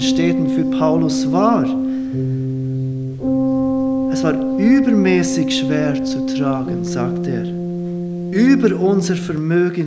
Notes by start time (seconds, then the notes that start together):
0.00 C4
2.12 C3
3.21 C4
6.65 F3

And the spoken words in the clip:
Städten für Paulus war? Es war übermäßig schwer zu tragen, sagt er. über unser Vermögen